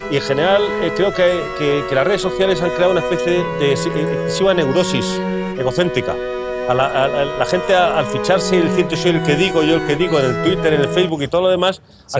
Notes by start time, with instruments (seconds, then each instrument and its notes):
0.00 cello G#3, viola G#4, violin B4 E5
1.10 cello A#3, viola F#4, violin C#5
2.21 cello B3, violin B4 D#5
3.33 cello E3, viola G#4, violin C#5
4.44 cello F#3, viola F#4, violin A#4
5.55 cello B3, violin B4 D#5
7.23 cello A#3
7.76 cello G#3, viola G#4
8.35 cello F#3
8.87 cello E3, viola F#4, violin F#5
9.45 cello D#3
9.99 cello E3, viola G#4, violin E5
10.56 violin D#5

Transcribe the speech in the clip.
Y en general eh, creo que, que- que las redes sociales han creado una especie de ex- excesiva neurosis egocéntrica. A la, a la- gente a- al ficharse y decir yo soy el que digo, yo el que digo en el Twitter, en el Facebook y todo lo demás, Sí.